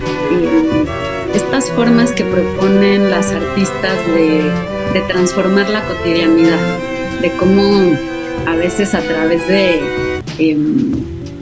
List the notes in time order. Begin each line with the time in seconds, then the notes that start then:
0.00 B3 D4 F#4 B4
0.22 G#4
0.41 E4 A#4 C#5
0.63 F#4 B4 D5
0.85 A#3 G4 C#5 E5
1.09 F#4
1.27 B3 B4 D5
1.48 C#5
1.67 E3 G4
2.12 F#3 F#4 A#4
2.54 B3 B4 D5
2.97 G3 G4
3.38 C4 C5 E5
3.63 B3
3.82 A3 A4
4.04 G3
4.23 F3 D5
4.66 G3 G4 B4
5.10 C4 C5 E5
5.75 B3
5.95 A3 A4
6.15 G3
6.37 F3 F5
6.78 C4 E4 G5
8.06 B3
8.49 A3 F#5
8.91 B3 D#4 B4
9.37 E4 G#5
9.77 D#4 F#4 F#5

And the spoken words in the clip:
eh, estas formas que proponen las artistas de, transformar la cotidianidad, de cómo a veces a través de, eh,